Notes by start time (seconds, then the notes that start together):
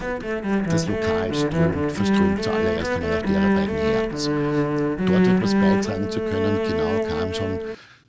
0.00 B3
0.21 A3
0.43 G3
0.65 E3
0.88 A3
1.29 D3
1.51 E3
1.73 D3
1.96 G3
2.37 A3
2.81 B3
3.01 A3
3.25 G3
3.67 A3
4.11 D3
4.97 F#3
5.41 G3
5.83 A3